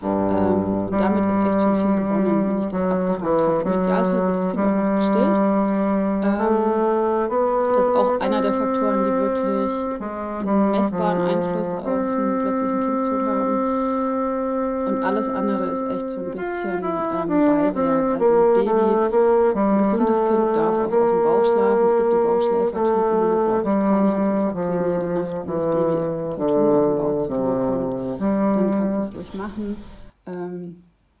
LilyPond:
\new Staff \with { instrumentName = "bassoon" } { \time 4/4 \tempo 4 = 66 g,4 g2 fis8 e8 | fis4 g2 a4 | b4 c'2 gis8 g8 | f4 c'2.~ |
c'2 f'8 e'8 d'8 c'8 | ais8 a8 ais8 g8 a4 ais4~ | ais4 a4 g4 f4 | e4 d4 c4 g4 | }